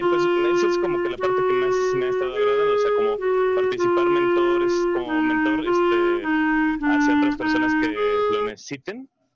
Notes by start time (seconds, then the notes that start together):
0.00 F4
1.17 F#4
2.32 G#4
3.18 F#4
3.76 F4
5.05 D#4
5.63 F4
6.20 D#4
6.78 D4
7.38 D#4
7.92 G#4